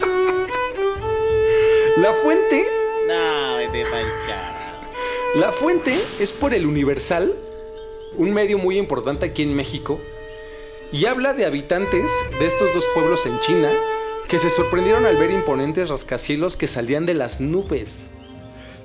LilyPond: \new Staff \with { instrumentName = "violin" } { \time 4/4 \tempo 4 = 122 fis'4 b'8 g'8 a'2~ | a'1~ | a'2 b'2 | a'1~ |
a'1~ | a'1 | b'4 c''4 b'4 a'4~ | a'4 b'4 a'2 | }